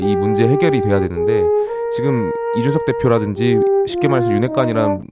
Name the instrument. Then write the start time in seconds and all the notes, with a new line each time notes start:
horn
0.00 G4
1.13 G#4
1.67 A#4
3.34 G4
3.88 F4
4.45 D#4
4.71 D4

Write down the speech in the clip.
이 문제 해결이 돼야 되는데 지금 이준석 대표라든지 쉽게 말해서 윤핵관이라는